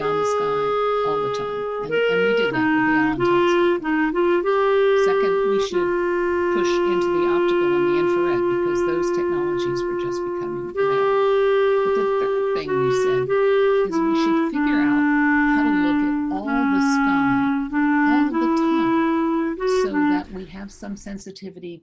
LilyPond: \new Staff \with { instrumentName = "clarinet" } { \time 4/4 \tempo 4 = 95 gis'2. ais'4 | dis'4 f'4 dis'8 f'8 g'4~ | g'4 f'2.~ | f'1~ |
f'4 g'2. | fis'4 g'4 e'4 d'4~ | d'2 cis'2 | d'4 e'2 fis'8 d'8 | }